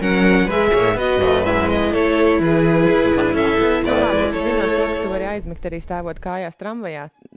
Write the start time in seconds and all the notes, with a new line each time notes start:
0.00 F#3 C#4 A#4 F#5
0.45 G#3 G#4 B4 E5
0.71 A#3 C#5
0.94 B3 F#4 B4 D#5
1.22 A3
1.44 G#3 E4 E5
1.69 D#5
1.91 A3 A4 C#5
2.39 E3 G#4 B4
2.88 E4
3.15 D4
3.34 C#4 A4 E5
3.59 B3
3.85 A3 B4 D5
4.10 G#3
4.31 A3 A4 C#5